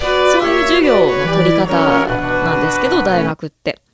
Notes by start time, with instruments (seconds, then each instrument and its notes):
0.00 double bass B3, viola F#4, oboe B4, violin D5
0.39 double bass A#3, viola G4, oboe C#5, violin E5
0.65 viola F#4
0.81 double bass B3, oboe B4, violin D5
1.08 violin C#5
1.23 double bass E3, viola G4, violin D5
1.45 viola E4
1.64 double bass F#3, viola C#4, oboe A#4, violin C#5
2.06 double bass B2, viola D4, oboe F#4, violin B4
2.92 double bass B3
3.12 double bass A3, viola C#4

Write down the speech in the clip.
そういう授業の取り方なんですけど大学って。